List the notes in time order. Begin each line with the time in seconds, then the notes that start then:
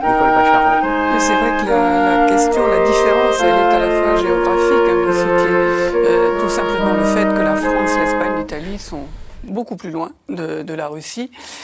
0.00 D#4 A#4 G5
0.82 G#3 C5 G#5
1.65 A#3 D4 A#4 F5
2.53 G4 C5 D#5
3.37 A3 F4 F5
3.78 D#5
4.23 A#3 A#4 C#5
5.06 F3 A4 C5
5.91 A#3 A#4 C#5
6.32 G#3
6.77 G3 D#4 D#5
7.60 G#3 G#4 C5